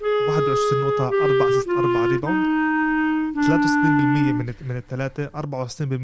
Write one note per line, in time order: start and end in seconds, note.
0.00 1.08 G#4
1.08 1.64 G4
1.65 2.20 F4
2.22 3.33 D#4
3.33 4.44 D4